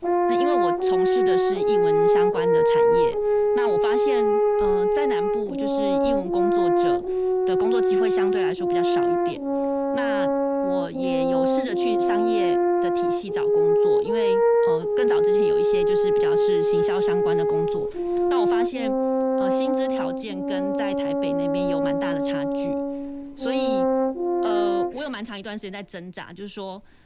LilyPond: \new Staff \with { instrumentName = "horn" } { \time 4/4 \tempo 4 = 77 f'4 fis'4 gis'4 ais'4 | gis'2. cis'4 | f'4 fis'2 f'4 | cis'2 c'4 f'4~ |
f'4 gis'4 ais'4 gis'4~ | gis'2. f'4 | c'2 cis'2~ | cis'2 c'4 f'4 | }